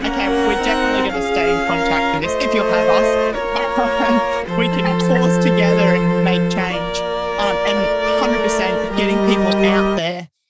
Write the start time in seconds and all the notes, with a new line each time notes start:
0.00 A#3 C#4 A#4 F#5
0.56 C4 D#4
1.08 C#4 F4 G#4 F5
1.67 A#4
2.22 A3 C5 D#5
3.32 A#3 A#4 C#5
4.47 F3 A4 C5
6.68 A#3 A#4 D5
7.81 A3
8.89 G3 G4 D#5